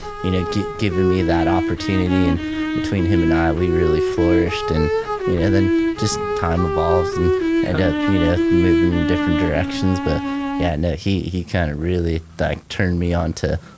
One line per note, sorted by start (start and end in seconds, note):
0.02 0.90 G#4
0.90 1.17 F#4
1.17 1.77 E4
1.77 2.06 D#4
2.06 2.35 C#4
2.36 2.95 D#4
2.96 3.56 E4
3.57 4.16 F#4
4.16 4.46 E4
4.47 4.75 G#4
4.75 5.05 A4
5.05 5.20 G#4
5.20 5.34 F#4
5.38 5.95 E4
5.95 6.55 G#4
6.56 7.12 G4
7.12 7.40 F#4
7.40 7.70 E4
7.76 8.35 D4
8.35 8.91 E4
8.91 9.50 D4
9.51 10.70 C#4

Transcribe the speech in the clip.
you know gi- giving me that opportunity and between him and i we really flourished and you know then just time evolves and end up you know moving in different directions but yeah no he he kind of really like turned me on to